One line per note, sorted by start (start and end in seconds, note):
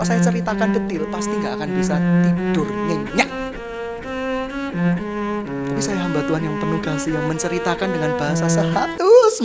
0.00 0.46 F3
0.47 0.94 G3
0.97 1.66 G#3
1.66 1.90 F#3
1.90 2.37 F3
2.37 2.59 F#3
2.59 3.06 G#3
3.09 3.28 C#4
3.28 3.52 C4
3.55 4.02 A#3
4.03 4.50 C4
4.50 4.73 C#4
4.73 4.97 F3
4.98 5.45 G#3
5.45 5.91 C#3
5.91 6.38 C#4
6.38 6.84 G#3
6.84 7.07 C#4
7.10 7.32 B3
7.32 7.79 A#3
7.79 8.26 B3
8.26 8.73 E3
8.75 8.98 E4